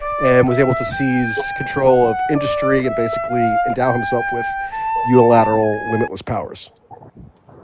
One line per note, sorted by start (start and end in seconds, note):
0.00 0.45 D5
0.46 0.91 E5
0.91 1.84 G5
1.87 2.34 F#5
2.34 2.81 D5
2.83 3.28 E5
3.28 3.75 F5
3.78 4.70 G5
4.70 5.62 A5
5.62 6.08 G#5